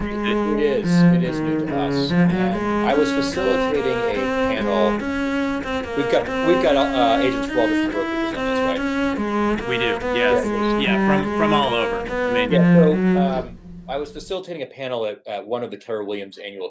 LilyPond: \new Staff \with { instrumentName = "cello" } { \time 4/4 \tempo 4 = 144 gis2 f4 dis4 | cis4 f8 fis8 gis4 cis'4 | c'4 ais4 c'4 gis4 | cis'4. c'8 ais4 c'4 |
cis'2 dis'4 e'4 | c'4 cis'4 gis4 ais4 | b4 gis4 g4 gis4 | ais4 b4 f4 fis4 | }